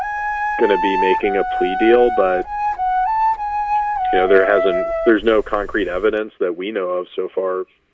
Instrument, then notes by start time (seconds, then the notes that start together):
flute
0.00 G#5
0.59 A5
1.22 F#5
2.44 G#5
2.76 F#5
3.05 A5
3.37 G#5
3.97 F#5
4.25 E5